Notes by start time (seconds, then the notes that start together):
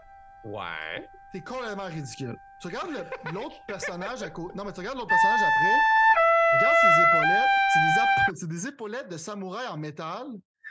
0.00 G5
5.08 A5
6.16 E5
7.22 G5